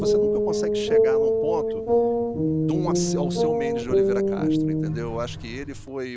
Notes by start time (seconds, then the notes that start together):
0.00 G#3
0.87 A3
1.87 A#3
2.35 D#3
2.86 F3
3.35 A#3
3.90 G3
4.38 D#3